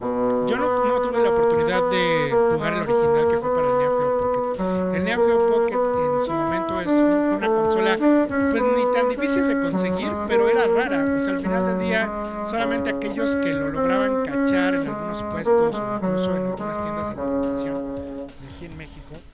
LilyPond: \new Staff \with { instrumentName = "bassoon" } { \time 4/4 \tempo 4 = 105 b,4 b4 ais4 b4 | ais8 gis8 ais4 b2 | fis4 ais4 b4 e'4 | d'4 a4 d'8 cis'8 b4 |
cis'4 fis8 gis8 ais4 cis'4 | fis4 gis4 cis4 cis'4 | c'4 cis'4 gis4 ais8 gis8 | fis4 gis4 cis2 | }